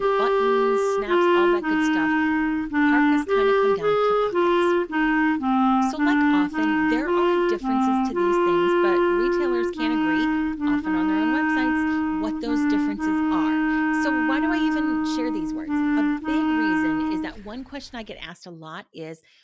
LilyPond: \new Staff \with { instrumentName = "clarinet" } { \time 4/4 \tempo 4 = 111 g'2 f'4 dis'4~ | dis'4 d'4 g'4 gis'4 | f'4 dis'4 c'4 d'4 | dis'4 f'4 c'4 f'4~ |
f'2 dis'4. d'8 | dis'2. d'4 | dis'1~ | dis'4 d'4 dis'2 | }